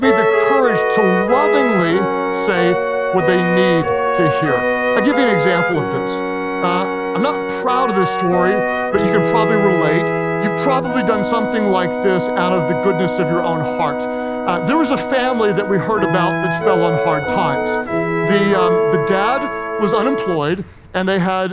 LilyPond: <<
  \new Staff \with { instrumentName = "trumpet" } { \time 4/4 \tempo 4 = 94 e''4 dis''4 e''4 fis''4~ | fis''4 dis''4 cis''4 dis''4 | f''4 fis''2. | cis''4 dis''4 e''2~ |
e''4 fis''2.~ | fis''1~ | fis''4 gis''4 fis''2 | e''4 cis''2. | }
  \new Staff \with { instrumentName = "horn" } { \time 4/4 cis''4 b'2 ais'4 | cis''4 b'4 cis''4 b'4~ | b'4 ais'2.~ | ais'4 b'2.~ |
b'1~ | b'1~ | b'2 cis''4 b'8 a'8 | gis'4 a'2. | }
  \new Staff \with { instrumentName = "trombone" } { \time 4/4 a'8 gis'8 fis'4 gis'4 cis'4 | fis'1 | gis'4 cis'2. | fis'2 gis'2~ |
gis'4 dis'2.~ | dis'1~ | dis'4 e'2 dis'4 | e'1 | }
  \new Staff \with { instrumentName = "tuba" } { \time 4/4 a2 gis4 fis4 | ais4 b4 ais4 b4 | gis4 fis2.~ | fis4 b4 e2~ |
e4 b2.~ | b1~ | b4 e4 a4 b4 | e4 a2. | }
>>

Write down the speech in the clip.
me the courage to lovingly say, what they need to hear. I'll give you an example of this. Uh, I'm not proud of this story, but you can probably relate. You've probably done something like this out of the goodness of your own heart. Uh, there was a family that we heard about that fell on hard times. The, um, the dad was unemployed and they had